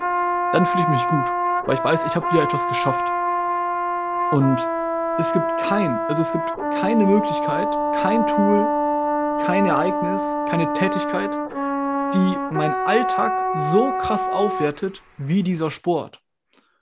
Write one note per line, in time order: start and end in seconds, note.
0.00 1.64 F4
1.64 2.18 E4
2.22 4.39 F4
4.39 6.58 E4
6.59 11.50 D4
11.50 12.54 C#4
12.54 14.72 F#4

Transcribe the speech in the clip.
dann fühle ich mich gut, weil ich weiß, ich habe wieder etwas geschafft. Und es gibt kein, also es gibt keine Möglichkeit, kein Tool, kein Ereignis, keine Tätigkeit, die meinen Alltag so krass aufwertet wie dieser Sport.